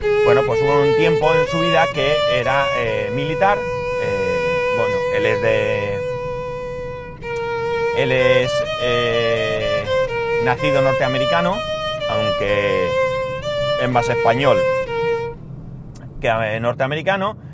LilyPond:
\new Staff \with { instrumentName = "violin" } { \time 4/4 \tempo 4 = 125 gis'4 a'4. b'8 cis''4 | d''4 cis''4 b'2~ | b'1~ | b'2. ais'4~ |
ais'4 c''8 d''8 dis''4 d''8 dis''8 | d''8 c''8 ais'4 c''4 d''4 | dis''4 d''4 c''2 | d''4 ais'4 c''4 ais'4 | }